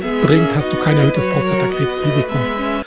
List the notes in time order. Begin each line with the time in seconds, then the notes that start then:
0.00 G#3 B3 G#4 E5
0.29 A#3 C#4
0.56 B3 D#4 F#4 D#5
0.87 E4 B4
1.15 F#3 F#4 C#5
1.44 A#4
1.70 B3 B4 D#5
2.04 A3
2.27 G#3 B3 E5
2.56 C#4